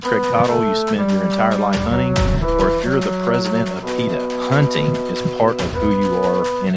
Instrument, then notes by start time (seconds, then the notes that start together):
bassoon
0.03 B3
0.47 A3
0.96 G3
1.90 F#3
2.40 E3
2.84 F#3
3.81 B2
5.72 B3